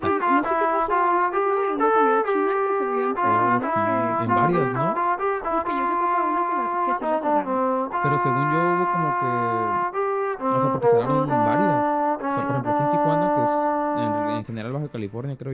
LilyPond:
\new Staff \with { instrumentName = "trombone" } { \time 4/4 \tempo 4 = 133 g'8 f'8 e'4 f'4 g'4 | a'4 g'2 f'4 | e'4. f'8 g'8 e'8 f'8 g'8 | e'8 f'2. dis'8 |
d'8 c'4 f'2~ f'8~ | f'2 g'4 c'4 | ais8 c'8 d'2 cis'4 | d'1 | }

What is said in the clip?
pues, no sé qué pasó una vez, ¿no? En una comida china que servían perro, Oh, ¿no? sí. Que- que en varias, ¿no? Pues que yo sepa fue una que, la, que sí la cerraron. Pero según yo hubo como que... O sea, porque cerraron varias. O sea, por ejemplo, aquí en Tijuana, que es en, en general Baja California, creo